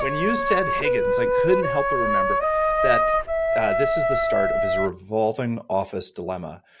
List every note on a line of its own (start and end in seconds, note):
0.00 0.81 C#5
0.83 1.62 B4
1.62 2.40 C#5
2.40 3.21 D#5
3.26 4.88 E5